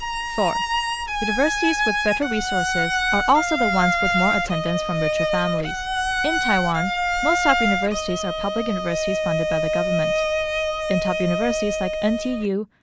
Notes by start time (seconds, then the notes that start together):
0.00 A#5
1.07 G#5
2.21 F#5
3.34 F5
4.49 D#5
5.63 F#5
6.74 F5
7.90 D#5